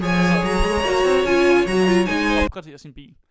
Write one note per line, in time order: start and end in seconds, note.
0.00 0.42 F3
0.00 0.83 G#4
0.00 2.29 C#5
0.00 0.44 G#5
0.43 0.64 F#3
0.43 1.24 A#5
0.64 0.84 G#3
0.84 1.04 A#3
0.84 1.26 F#4
1.04 1.24 C4
1.24 1.65 C#4
1.24 1.67 F4
1.24 1.66 G#5
1.66 2.07 F#3
1.66 1.86 F#4
1.66 2.05 A#5
1.86 2.05 F4
2.05 2.47 G#3
2.05 2.47 D#4
2.05 2.47 G#5
2.29 2.47 C5